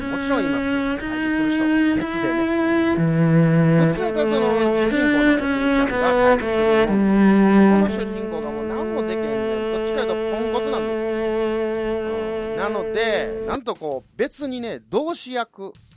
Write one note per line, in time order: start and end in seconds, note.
0.00 0.98 C#4
1.00 1.98 D#4
1.99 2.96 E4
2.96 3.95 E3
3.95 4.90 A3
4.90 5.39 D4
5.39 5.88 C#4
5.89 6.38 B3
6.40 6.88 A3
6.88 7.86 G3
7.87 13.53 A3